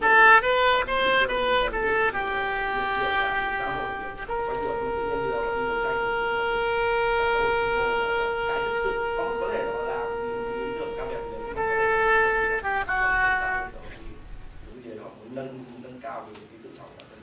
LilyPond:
\new Staff \with { instrumentName = "oboe" } { \time 4/4 \tempo 4 = 140 a'4 b'4 c''4 b'4 | a'4 g'2.~ | g'2 ais'2~ | ais'1~ |
ais'1~ | ais'1~ | ais'2. a'4~ | a'4. g'8 fis'2 | }